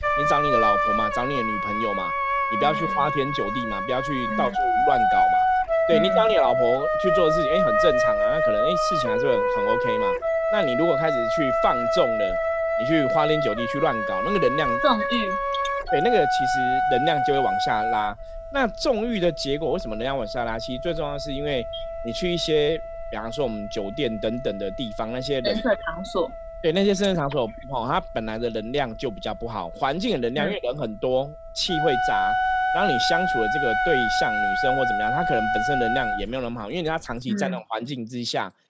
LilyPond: \new Staff \with { instrumentName = "flute" } { \time 4/4 \tempo 4 = 53 d''4 cis''2. | fis''4 e''4 dis''2 | b'4 e''2. | cis''2 fis''2 |
e''1~ | e''1~ | e''1 | fis''1 | }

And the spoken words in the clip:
你找你的老婆嘛，找你的女朋友嘛，你不要去花天酒地嘛，不要去到处乱搞嘛。对你找你老婆去做的事情，哎，很正常啊。那可能哎，事情还是很很 OK 嘛。那你如果开始去放纵了。你去花天酒地去乱搞，那个能量纵欲，对，那个其实能量就会往下拉。那纵欲的结果为什么能量往下拉？其实最重要是因为你去一些，比方说我们酒店等等的地方，那些人色场所，对，那些生色场所，哦，它本来的能量就比较不好，环境的能量，因为人很多，气会杂，然后你相处的这个对象，女生或怎么样，她可能本身能量也没有那么好，因为她长期在那种环境之下。